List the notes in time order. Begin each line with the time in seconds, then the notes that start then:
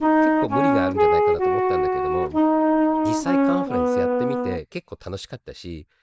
0.00 D#4
0.48 C#4
0.94 G#4
1.36 F#4
2.31 D#4
3.22 C#4
3.67 B3